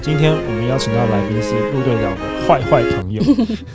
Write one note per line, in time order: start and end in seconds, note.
0.00 0.22 C#4
0.00 0.86 F4
0.00 0.44 G#4
0.00 0.25 F5
0.22 0.44 C4
0.22 0.46 D#5
0.44 0.67 A#3
0.44 1.29 A#4
0.44 1.32 C#5
0.67 0.88 G#3
0.88 1.29 G3
0.88 1.72 D#4
1.29 1.72 G#3
1.29 1.72 G#4
1.29 1.75 C5
1.72 2.15 A#3
1.72 2.16 C#4
1.72 1.95 F#4
1.72 2.16 C#5
1.95 2.15 F4
2.15 2.62 C4
2.15 2.58 D#4
2.15 2.37 G#4
2.15 2.59 D#5
2.37 2.59 F#4
2.59 3.02 C#4
2.59 3.02 F4
2.59 3.02 G#4
2.59 3.02 F5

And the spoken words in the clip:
今天我们邀请到的来宾是陆队长的坏坏朋友。